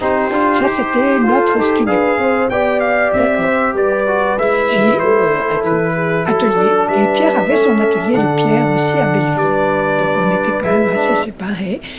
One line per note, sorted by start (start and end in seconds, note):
0.00 0.30 C4
0.00 0.31 D#4
0.00 1.25 G4
0.00 1.86 C5
0.30 0.62 D4
0.30 0.63 F4
0.62 1.23 D#4
0.62 1.26 G4
1.23 1.54 F4
1.23 1.58 F4
1.23 1.88 A4
1.54 1.85 D#4
1.54 1.86 G4
1.85 2.17 D4
1.85 2.49 G#4
1.85 2.19 B4
1.85 2.48 F5
2.17 2.49 C4
2.17 2.52 C5
2.49 3.12 B3
2.49 4.06 G4
2.49 3.43 D5
2.49 2.80 G5
2.80 3.11 F5
3.12 3.73 C4
3.12 3.75 E5
3.43 3.74 C5
3.73 4.36 G3
3.73 5.31 B4
3.73 4.38 D5
4.06 4.38 F#4
4.37 5.00 G#3
4.37 6.55 E4
4.37 4.99 E5
4.99 5.62 A3
4.99 5.61 C5
5.31 5.93 A4
5.62 6.25 E3
5.62 6.25 B4
5.94 6.24 G#4
6.24 6.87 F#3
6.24 6.86 A4
6.24 6.88 A4
6.55 7.49 D4
6.88 7.48 G3
6.88 7.52 B4
6.88 8.12 E5
7.48 8.10 A3
7.48 8.13 C#4
7.48 9.38 A4
8.14 9.35 D3
8.14 10.63 D4
8.14 9.37 F#5
9.35 10.60 G3
9.35 11.26 B4
9.35 10.62 D5
10.63 11.26 G#3
10.63 10.94 E4
10.63 11.25 E5
10.94 11.26 D4